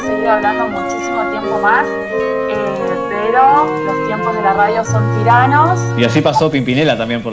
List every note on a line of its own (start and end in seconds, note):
0.00 0.69 C4
0.00 0.70 D#4
0.00 0.36 G#4
0.00 0.70 D#5
0.37 0.70 F#4
0.70 1.39 C#4
0.70 2.08 C#4
0.70 1.39 F4
0.70 1.39 F5
1.39 2.08 G3
1.39 2.08 A#4
1.39 2.78 D#5
2.08 2.77 A3
2.08 2.78 C4
2.08 3.13 C5
2.77 3.46 A#3
2.77 3.12 C#4
2.77 3.46 C#5
3.12 3.46 F4
3.12 4.13 A#4
3.46 4.14 D#3
3.46 3.81 F#4
3.46 4.83 C5
3.82 4.16 C4
4.13 4.83 F3
4.13 4.50 F4
4.13 4.82 A4
4.51 4.84 D#4
4.83 6.25 A#2
4.83 6.22 C#4
4.83 6.24 F4
4.83 6.21 A#4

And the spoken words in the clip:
seguido hablando muchísimo tiempo más. eh, pero los tiempos de la radio son tiranos. Y así pasó Pimpinela también por